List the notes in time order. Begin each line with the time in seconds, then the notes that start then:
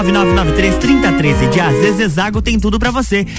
0.00 A#3 F4 A#4 C#5
0.41 C4 D#4 G#4 D#5
0.65 F#4
0.79 C#4 F4
0.85 F5
1.22 G3 A#3 A#4 D#5
1.52 C#5
1.62 G#3 D#4 G#4 B4